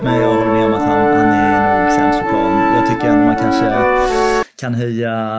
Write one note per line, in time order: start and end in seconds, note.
0.00 0.74 A3
0.00 0.77 E4
0.00 3.70 A4
0.00 0.75 C#5
0.75 1.49 D3
0.75 2.24 D4
0.75 2.22 F#5
1.49 2.23 D4
2.22 2.97 C#4
2.22 2.98 E4
2.22 2.96 A5
2.96 3.34 D4
2.96 4.43 F#5
3.34 3.71 C#4
3.34 3.71 E4
3.70 4.07 B3
3.70 4.43 F#4
3.70 4.07 D5
4.07 4.43 A3
4.07 4.43 C#5